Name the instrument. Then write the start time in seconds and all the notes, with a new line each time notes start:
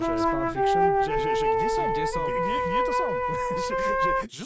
flute
0.00 E4
0.54 G4
1.07 A4
2.11 B4
3.69 C5